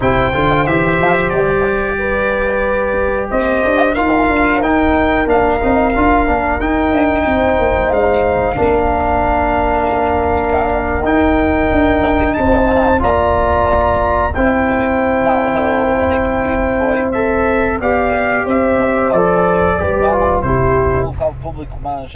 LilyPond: <<
  \new Staff \with { instrumentName = "trumpet" } { \time 4/4 \tempo 4 = 91 g''4 e''4 d''2~ | d''4 dis''4 f''4 g''4 | f''2 g''2 | f''1~ |
f''8. g''2 a''4 ais''16~ | ais''4.~ ais''16 g''2~ g''16~ | g''2 e''4 f''4 | e''4 d''2 c''4 | }
  \new Staff \with { instrumentName = "horn" } { \time 4/4 c''2. b'4~ | b'4 c''4 ais'2~ | ais'2. c''4~ | c''4 ais'2.~ |
ais'2~ ais'8. c''4 d''16~ | d''4.~ d''16 c''2~ c''16~ | c''2. d''4 | c''2 b'4 g'4 | }
  \new Staff \with { instrumentName = "trombone" } { \time 4/4 e'8 f'8 g'2.~ | g'2 f'4 dis'4 | d'8 dis'8 f'8 d'8 dis'2~ | dis'4 d'2.~ |
d'8. dis'2. f'16~ | f'4.~ f'16 e'2~ e'16~ | e'2 a'4 g'4~ | g'4 a'4 g'8 f'8 e'4 | }
  \new Staff \with { instrumentName = "tuba" } { \time 4/4 c8 d8 e8 f8 g2~ | g4 c'8 d'8 dis'8 d'8 dis'4 | ais8 c'8 d'8 ais8 dis'8 d'8 c'8 ais8 | gis4 ais2.~ |
ais8. dis'4 d'4 c'4 ais16~ | ais4.~ ais16 c'2~ c'16~ | c'2. b4 | c'4 f4 g4 c4 | }
>>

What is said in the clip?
também, mas mais pela rapariga, ok? E a questão aqui é o seguinte: a questão aqui é que o único crime que eles praticaram foi não ter sido ele. Ah, tu, ah, já me fodi. Não, o único crime foi ter sido num local público. Não num, num local público, mas